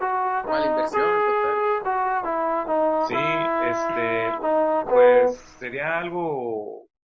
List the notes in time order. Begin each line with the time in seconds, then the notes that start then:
0.00 F#4
0.47 D#4
0.93 G#4
1.85 F#4
2.24 E4
2.67 D#4
3.13 E4
4.41 D#4
4.89 B3